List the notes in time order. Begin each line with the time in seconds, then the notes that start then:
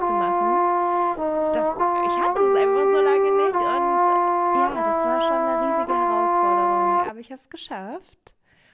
0.00 F4
1.17 D#4
1.78 F4
2.35 G4
3.52 F4
4.71 E4
5.88 F4